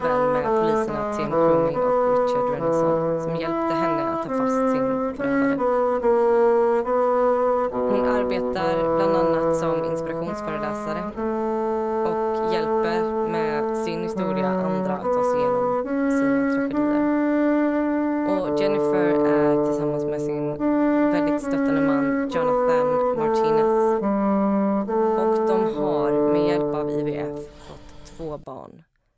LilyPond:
\new Staff \with { instrumentName = "bassoon" } { \time 4/4 \tempo 4 = 70 b8 a8 gis8 e8 b4 e4 | e'4 c'4 cis'8 b8 ais4 | b4 b,4 e2 | gis4 a2.~ |
a8 fis4 b4 cis'4 d'8~ | d'4. d2~ d8 | d'4 cis'4 b4 a4 | g4 a4 d2 | }